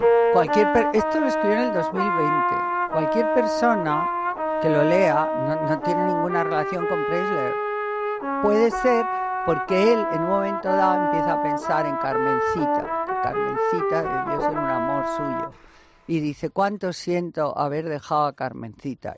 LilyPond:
\new Staff \with { instrumentName = "trombone" } { \time 4/4 \tempo 4 = 124 ais4 d'4 dis'2 | f'2 dis'2 | f'4 dis'2. | d'4 g'4 gis'2~ |
gis'4 cis'4 fis'2 | e'2 d'2 | e'4 a'4 d'8 e'8 fis'8 gis'8 | a'8 g'8 fis'8 e'16 d'16 e'2 | }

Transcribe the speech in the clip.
cualquier per- esto lo escribió en el 2020. Cualquier persona que lo lea no, no tiene ninguna relación con Preisler. Puede ser porque él en un momento dado empieza a pensar en Carmencita, que Carmencita debió ser un amor suyo. Y dice, ¿cuánto siento haber dejado a Carmencita?